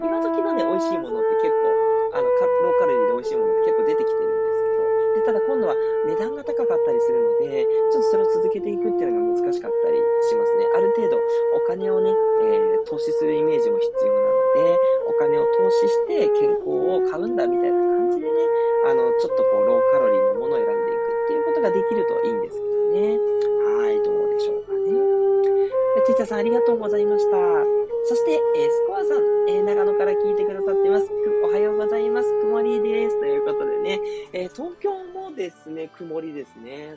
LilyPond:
\new Staff \with { instrumentName = "horn" } { \time 4/4 \tempo 4 = 56 e'4 a'4 b'4 a'4~ | a'2 ais'4 a'4 | f'4 ais'2 a'4 | ais'4 c''4 ais'4 gis'8 fis'8 |
f'4 ais'4 c''4 ais'4~ | ais'4 gis'2 g'4 | c''8 ais'8 gis'4 ais'4 gis'4~ | gis'8 g'8 gis'2. | }